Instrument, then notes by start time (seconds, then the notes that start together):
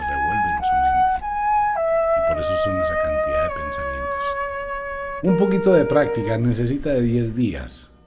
flute
0.00 G#5
0.59 F#5
1.21 G#5
1.76 E5
2.34 D#5
3.48 C#5
5.26 A#4